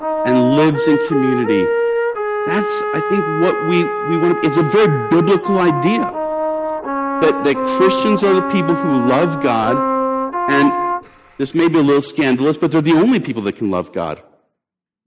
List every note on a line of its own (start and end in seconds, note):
0.00 0.70 D#4
0.73 1.08 A#4
1.10 1.44 G#4
1.44 2.13 A#4
2.15 5.43 G#4
5.43 6.12 F4
6.13 6.82 D#4
6.84 7.52 C#4
7.52 8.22 C4
8.23 9.62 C#4
9.63 10.32 C4
10.32 11.02 F4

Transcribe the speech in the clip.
and lives in community, that's, I think, what we, we want to, it's a very biblical idea that, that Christians are the people who love God, and this may be a little scandalous, but they're the only people that can love God.